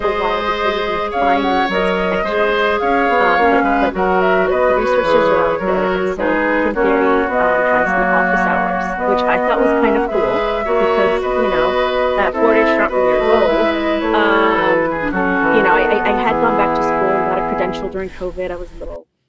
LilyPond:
<<
  \new Staff \with { instrumentName = "flute" } { \time 4/4 \tempo 4 = 107 dis''2 f''8 fis''8 dis''4~ | dis''4 f''2 fis''8 e''8 | dis''8 cis''2~ cis''8 b'4 | cis''4 dis''4 cis''2 |
dis''4. e''16 fis''16 e''2 | dis''2 e''4 dis''4 | e''8 dis''8 cis''4 b'4 a'4~ | a'4 gis'2. | }
  \new Staff \with { instrumentName = "oboe" } { \time 4/4 c''2 cis''2 | c''4 cis''4. b'8 ais'4 | b'2 ais'4 gis'4 | fis'1~ |
fis'2 b'4 cis''4 | b'2 a'4 b'4~ | b'4. a'4 gis'8 fis'4~ | fis'4 e'2. | }
  \new Staff \with { instrumentName = "clarinet" } { \time 4/4 gis'2. ais'4 | gis'2 cis'4 fis'4~ | fis'4 gis'4 fis'4 dis'4 | cis'4 b4 ais2 |
b4 cis'4 gis'4 fis'4~ | fis'2 e'4 fis'4 | e'2~ e'8. d'16 cis'4 | b1 | }
  \new Staff \with { instrumentName = "bassoon" } { \time 4/4 gis2 cis'4 fis4 | gis4 cis'8 b8 ais8 gis8 fis4 | b4 e4 fis4 gis4 | ais4 b4 fis2 |
b4 ais4 gis4 ais4 | b2 c'4 b8 a8 | gis4 a4 e4 fis8 e8 | dis8 b,8 e2. | }
>>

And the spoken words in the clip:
a while before you even find and make those connections. Um, but but the, the resources are out there, and so Kin Theory um, has an office hours, which I thought was kind of cool because you know, at forty something years old, um, you know, I, I I had gone back to school and got a credential during COVID. I was a little,